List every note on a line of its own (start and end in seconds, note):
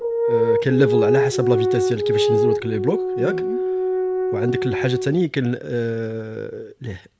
0.00 0.65 A#4
0.67 1.30 G#4
1.30 1.94 F#4
1.94 2.60 G#4
2.60 5.20 F#4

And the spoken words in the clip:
آه، كاين level على حسب la vitesse ديال كيفاش ينزلوا داك les blocs ياك؟ وعندك الحاجة الثانية كاين آه، les